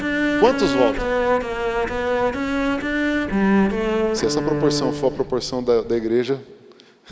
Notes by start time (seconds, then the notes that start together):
0.00 D4
0.48 C#4
0.97 B3
1.41 A#3
1.88 B3
2.33 C#4
2.81 D4
3.30 G3
3.70 A3
4.22 D3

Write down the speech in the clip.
Quantos voltam? Se essa proporção for a proporção da, da igreja,